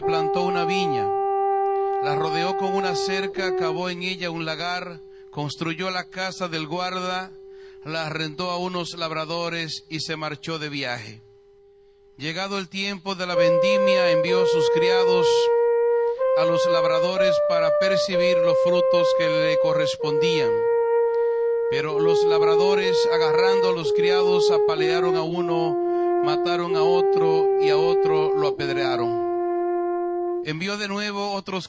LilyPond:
\new Staff \with { instrumentName = "horn" } { \time 4/4 \tempo 4 = 63 g'2.~ g'8 fis'8 | g'1~ | g'1~ | g'2 c''4 ais'4~ |
ais'4 c''4 d''4 c''4~ | c''4 ais'2 gis'4 | ais'4 gis'4 fis'8 f'4. | g'2 f'2 | }